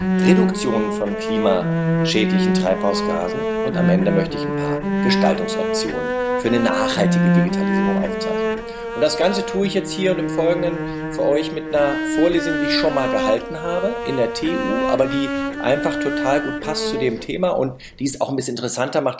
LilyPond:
\new Staff \with { instrumentName = "cello" } { \time 4/4 \tempo 4 = 112 fis4 gis4 a4 e4 | fis4 gis4 a4 f8 e8 | d4 g4 a4 b4 | c'4 f4 g4 a4 |
ais2 dis2~ | dis2 dis'4 d'4 | c'4 ais2 c'4 | cis'4 d'2 a4 | }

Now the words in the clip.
Reduktionen von klimaschädlichen Treibhausgasen. Und am Ende möchte ich ein paar Gestaltungsoptionen für eine nachhaltige Digitalisierung aufzeichnen. Und das Ganze tue ich jetzt hier und im Folgenden für euch mit einer Vorlesung, die ich schon mal gehalten habe in der TU, aber die einfach total gut passt zu dem Thema und die es auch ein bisschen interessanter macht.